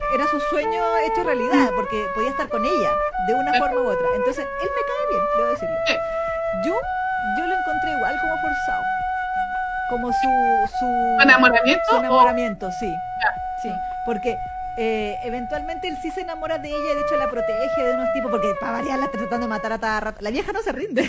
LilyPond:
\new Staff \with { instrumentName = "flute" } { \time 4/4 \tempo 4 = 97 d''4 a'4 b'4 cis''4 | d''4 fis''4 b'4 cis''4 | d''4 e''2 fis''4~ | fis''1~ |
fis''16 g''4 fis''4 e''4.~ e''16~ | e''16 fis''2.~ fis''8.~ | fis''2. d''4 | e''4. d''8 cis''2 | }